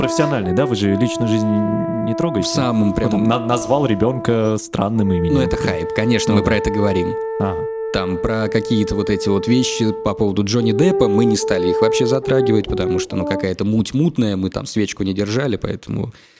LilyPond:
\new Staff \with { instrumentName = "horn" } { \time 4/4 \tempo 4 = 142 e'4 fis'4 e'2~ | e'1~ | e'2.~ e'8. a'16~ | a'1~ |
a'1~ | a'1~ | a'4 g'2 a'4~ | a'4 g'4 fis'4 d'4 | }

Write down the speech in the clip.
профессиональной, да? Вы же личную жизнь не В трогаете? самом Ну, прям... там, на- назвал ребенка странным именем. Ну, это хайп, конечно, Ну мы да. про это говорим. Ага. Там про какие-то вот эти вот вещи по поводу Джонни Деппа мы не стали их вообще затрагивать, потому что, ну, какая-то муть мутная, мы там свечку не держали, поэтому